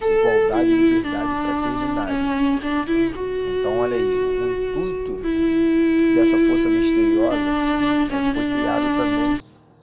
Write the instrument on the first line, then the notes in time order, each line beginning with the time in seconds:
viola
0.01 A4
0.53 E4
1.03 D4
2.07 C#4
2.62 D4
2.86 E4
3.14 F#4
5.23 E4
7.30 D4
8.10 C#4
8.34 D4